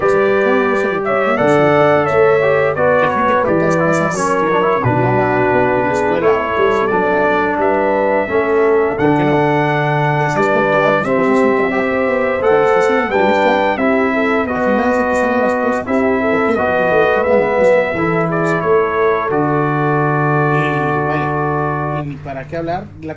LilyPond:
<<
  \new Staff \with { instrumentName = "trumpet" } { \time 4/4 \tempo 4 = 87 d''4. e''8 fis''4 e''4 | d''8 cis''8 d''4 cis''4 b'4~ | b'4 cis''4 d''4 e''4~ | e''4 fis''2 d''4 |
e''2 fis''4 g''4 | e''4 dis''2 e''4 | dis''4 e''4. d''8 cis''4 | d''1 | }
  \new Staff \with { instrumentName = "horn" } { \time 4/4 b'4. cis''8 d''4 cis''4 | b'2 ais'4 fis'4~ | fis'8 gis'8 a'2 b'4 | a'2. b'4 |
g'4 c''2 b'4 | g'8 a'8 b'2 g'8 a'8 | b'2 a'8 gis'8 a'4~ | a'1 | }
  \new Staff \with { instrumentName = "trombone" } { \time 4/4 g'2 a'4. g'8 | fis'4 g'8 e'8 cis'8 d'16 e'16 d'4~ | d'4 e'4 d'2 | cis'4 d'2. |
c'4 g'4 a'4 d'4 | e'4 fis'2 e'4 | fis'4 b4 e'2 | fis'1 | }
  \new Staff \with { instrumentName = "tuba" } { \time 4/4 g2 d4 a4 | b4 e4 fis4 b,4 | b4 a8 g8 fis4 g4 | a4 d2 g4 |
c'4. b8 a4 g4 | c'4 b2 c'4 | b8 a8 gis8 fis8 e4 a4 | d1 | }
>>